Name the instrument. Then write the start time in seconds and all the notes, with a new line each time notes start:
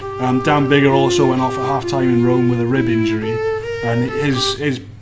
viola
0.00 G4
0.89 F4
1.38 G4
1.81 F4
2.75 E4
3.22 A4
3.63 A#4
4.08 A4
4.34 G4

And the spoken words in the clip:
Um, Dan Biggar also went off at half time in Rome with a rib injury, and his his